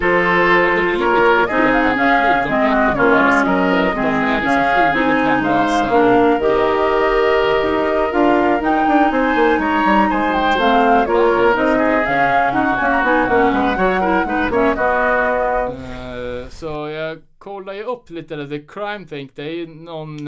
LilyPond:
<<
  \new Staff \with { instrumentName = "flute" } { \time 4/4 \tempo 4 = 122 c''2 cis''4 dis''8 f''16 fis''16 | f''4 dis''4 cis''4 dis''4~ | dis''4 f''4 gis''4 f''4~ | f''4 dis''2.~ |
dis''8 f''4 g''4 gis''4 ais''8~ | ais''8 gis''8 g''8 f''4 cis''4 dis''8~ | dis''8 f''4 fis''8 gis''16 ais''16 gis''8 fis''4~ | fis''4. e''8 dis''2 | }
  \new Staff \with { instrumentName = "oboe" } { \time 4/4 a'2 ais'4 gis'4~ | gis'4. fis'8 f'4 ais'4 | gis'2. c''4 | ais'1~ |
ais'2~ ais'8 c''4 cis''8~ | cis''8 c''2 ais'4. | gis'4. fis'2 b'8 | cis''8 ais'8 b'8 cis''8 fis'2 | }
  \new Staff \with { instrumentName = "clarinet" } { \time 4/4 f'2. dis'4 | cis'4 c'4 cis'2 | c'4 cis'4 dis'2 | d'4 g'2.~ |
g'8 f'4 dis'2~ dis'8~ | dis'4. c'4 f'4 dis'8~ | dis'8 cis'4. ais8 dis'8 cis'4 | fis'8 e'8 dis'8 cis'8 b2 | }
  \new Staff \with { instrumentName = "bassoon" } { \time 4/4 f2 ais4 c'4 | cis'4 gis4 ais8 gis8 fis4 | gis4 cis'4 c'4 gis4 | ais4 dis2~ dis8 dis'8~ |
dis'8 d'4 dis'8 d'8 c'8 ais8 gis8 | g8 gis4 a4 ais4 c'8~ | c'8 cis'4 dis'8 cis'8 b8 ais8 gis8 | fis4 gis8 ais8 b2 | }
>>